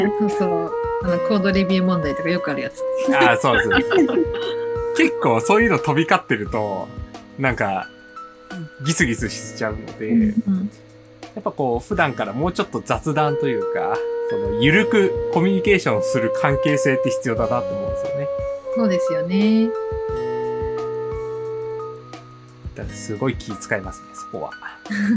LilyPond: \new Staff \with { instrumentName = "horn" } { \time 4/4 \tempo 4 = 87 gis'4 ais'8 c''8 cis''2 | c''4 ais'2.~ | ais'4 b'2.~ | b'1~ |
b'2. ais'4~ | ais'2. c''4~ | c''4 cis''2 c''4 | a'1 | }